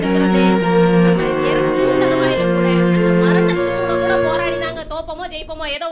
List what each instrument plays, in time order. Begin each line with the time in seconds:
0.00 cello F#3, viola C#4, violin A#4
0.30 viola C4
0.60 cello F3, viola A#3
1.16 cello D#3, violin F#4 C5
1.73 cello C3, viola D#4
2.35 cello F3, viola A#3, violin F4
2.95 viola A3
3.54 cello A#2, viola A#3, violin C#5